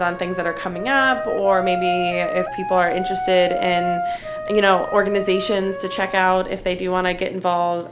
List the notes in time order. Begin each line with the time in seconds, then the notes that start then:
0.00 C#5
0.71 D#5
1.42 F5
2.11 D#5
2.46 G#5
2.82 F#5
3.48 F5
4.21 D#5
5.58 C#5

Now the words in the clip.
on things that are coming up, or maybe if people are interested in, you know, organizations to check out if they do want to get involved,